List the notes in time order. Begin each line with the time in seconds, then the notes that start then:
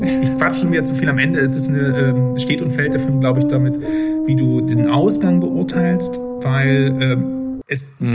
0.00 C4
1.87 B3
2.85 C4
3.33 D4
3.83 D#4
4.76 D4
5.23 C4
5.72 B3
6.63 C4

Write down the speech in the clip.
ich quatsch schon wieder zu viel am Ende. Es ist eine, ähm, steht und fällt der Film, glaube ich, damit, wie du den Ausgang beurteilst, weil ähm, es mhm.